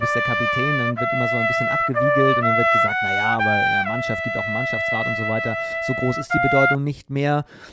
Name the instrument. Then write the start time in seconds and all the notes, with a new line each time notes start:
trumpet
0.00 D5
0.96 E5
1.94 D5
2.41 E5
2.88 F#5
3.38 G5
3.85 E5
6.29 F5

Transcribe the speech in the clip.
bist der Kapitän, dann wird immer so ein bisschen abgewiegelt und dann wird gesagt, naja, aber in der Mannschaft gibt auch einen Mannschaftsrat und so weiter. So groß ist die Bedeutung nicht mehr.